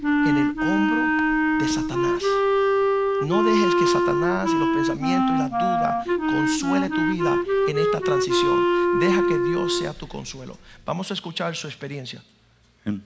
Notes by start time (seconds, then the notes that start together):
0.00 D4
0.54 D#4
1.91 F4
2.20 G4
3.28 F4
4.41 E4
4.98 C4
5.49 A#3
6.05 F4
6.18 D#4
6.58 C#4
6.87 D#4
7.16 F4
7.45 G4
7.71 G#4
7.99 F#4
8.26 F4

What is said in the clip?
en el hombro de Satanás. No dejes que Satanás y los pensamientos y las dudas consuele tu vida en esta transición. Deja que Dios sea tu consuelo. Vamos a escuchar su experiencia.